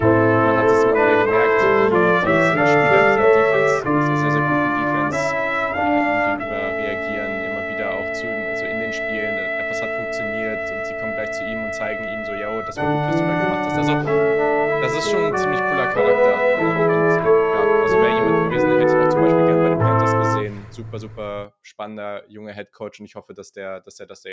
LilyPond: <<
  \new Staff \with { instrumentName = "trumpet" } { \time 4/4 \tempo 4 = 94 a'4. b'8 c''4 d''8 e''8 | f''4 e''4 d''2 | e''4 f''4 e''2~ | e''1~ |
e''1 | fis''2 e''2 | d''4 e''4. d''8 cis''4~ | cis''4 b'8 a'8 gis'4 a'4 | }
  \new Staff \with { instrumentName = "horn" } { \time 4/4 e'2 a'4. cis''8 | d''4 cis''4 a'2~ | a'1~ | a'1~ |
a'1~ | a'1~ | a'4 b'4 a'16 gis'8. a'4~ | a'8 gis'8 fis'4 e'2 | }
  \new Staff \with { instrumentName = "trombone" } { \time 4/4 c'4. d'8 e'4 f'8 g'8 | a'4. g'8 f'2 | e'4 d'4 cis'2~ | cis'1~ |
cis'1 | d'2 cis'8 d'8 e'4 | fis'4 b4 e'2 | a4 b2 c'4 | }
  \new Staff \with { instrumentName = "tuba" } { \time 4/4 a,4 a4. g8 f8 e8 | d8 g8 a4 d4 d'4 | cis'4 d'4 a2~ | a1~ |
a1 | d8 e8 fis8 d8 a4. gis8 | fis4 gis4 e4 a8 gis8 | fis8 e8 dis4 e4 a,4 | }
>>